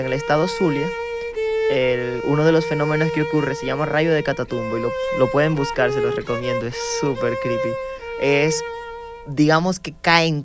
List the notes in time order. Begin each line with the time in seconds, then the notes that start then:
0.00 A#4
1.35 A4
1.79 A#4
4.49 C5
5.54 A#4
5.77 G#4
6.27 C#5
6.41 C5
6.71 A#4
7.14 C5
7.99 A#4